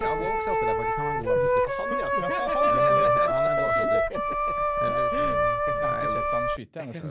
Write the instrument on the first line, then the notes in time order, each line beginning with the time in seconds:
flute
0.00 A4
1.25 B4
1.66 C#5
2.46 D5
3.27 E5
4.13 D5